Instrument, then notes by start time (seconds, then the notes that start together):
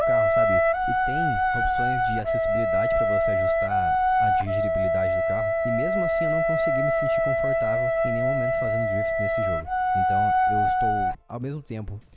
flute
0.00 E5
0.73 F#5
2.24 E5
3.68 F#5
4.45 E5
9.64 F#5